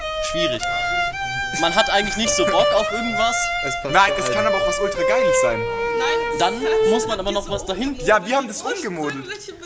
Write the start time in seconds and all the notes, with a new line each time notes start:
0.00 D#5
0.60 F5
1.12 G5
2.24 D5
2.78 D#5
2.88 F5
3.88 D5
4.95 C5
5.49 A#4
6.59 A4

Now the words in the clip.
schwierig. Man hat eigentlich nicht so Bock auf irgendwas, Es passt Nein, es kann aber auch was ultra Geiles sein. Nein, Dann muss man aber noch was dahin- Ja, wir haben das umgemodelt.